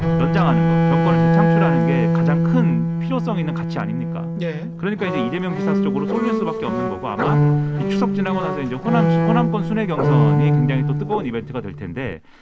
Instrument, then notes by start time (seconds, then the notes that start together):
double bass
0.00 E3
5.02 F#3
5.54 G3
6.13 A3
6.65 F#3
7.23 D3
7.77 G3
8.32 F#3
8.86 E3
10.02 D3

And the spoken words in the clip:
연장하는 거, 정권을 음. 재창출하는 게 가장 큰 필요성 있는 가치 아닙니까? 예. 그러니까 이제 이재명 지사 쪽으로 쏠릴 수밖에 없는 거고 아마 이 추석 지나고 나서 이제 호남 호남권 순회 경선이 굉장히 또 뜨거운 이벤트가 될 텐데